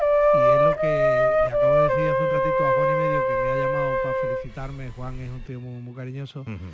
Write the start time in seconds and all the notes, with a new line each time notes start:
0.00 D5
0.75 D#5
1.51 D5
1.88 C5